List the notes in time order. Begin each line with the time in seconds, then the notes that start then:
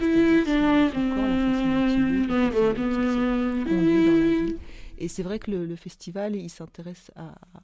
0.00 E4
0.45 D4
0.93 C4
2.29 B3
2.52 A3
2.76 B3
3.65 E4